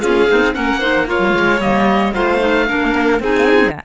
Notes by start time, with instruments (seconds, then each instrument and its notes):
0.00 cello C#4, clarinet F4, violin G#4, oboe F5
0.28 cello C4, clarinet D#4
0.53 cello A#3, clarinet C#4, violin A#4, oboe F#5
0.79 clarinet D#4, violin C5
1.06 clarinet F4, violin C#5, oboe F5
1.33 cello G#3
1.59 cello G3, clarinet A#3, oboe D#5
2.13 cello A3, clarinet F4, violin C5, oboe F5
2.39 clarinet D#4
2.67 cello A#3, clarinet D4, violin A#4
3.19 cello C4, clarinet D#4, violin G#4, oboe G#5